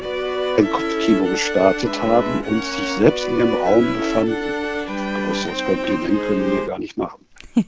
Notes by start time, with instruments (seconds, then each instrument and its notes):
0.00 cello B3, viola F#4, violin B4 D5
0.62 cello C#4, viola E4, violin A4 E5
1.24 viola D4, cello D4, violin F#5
1.82 cello G#3, violin B4 E5
2.42 cello A#3, viola C#4, violin C#5 F#5
3.05 cello B3, viola F#4, violin B4 D5
3.65 cello C#4, viola E4, violin E5
3.97 violin A4
4.26 cello D4, viola D4, violin F#5
4.86 cello G3, violin B4 G5
5.44 cello C4, viola D#4, violin C5
6.07 cello G#3, violin G#4 C5
6.38 violin G4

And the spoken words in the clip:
ein Kopfkino gestartet haben und sich selbst in dem Raum befanden. Größeres Kompliment können die mir gar nicht machen